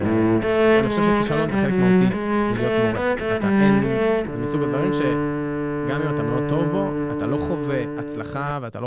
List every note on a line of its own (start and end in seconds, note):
0.02 0.42 A2
0.42 0.84 A3
0.84 1.26 G#3
1.27 1.49 A3
1.51 1.68 G3
1.68 2.11 F#3
2.13 2.56 G#3
2.57 2.95 A3
2.95 3.16 B3
3.19 3.40 A3
3.40 3.82 G3
3.82 4.25 A3
4.26 8.51 D3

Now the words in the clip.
אה, אני חושב שכישלון זה חלק מהותי מלהיות מורה. אתה אין... זה מסוג הדברים שגם אם אתה מאוד טוב בו, אתה לא חווה הצלחה ואתה לא